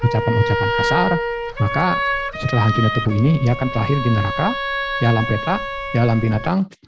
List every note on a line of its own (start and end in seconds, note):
0.00 1.52 A#4
1.56 2.32 C#5
2.32 3.08 D#5
3.08 6.50 C#5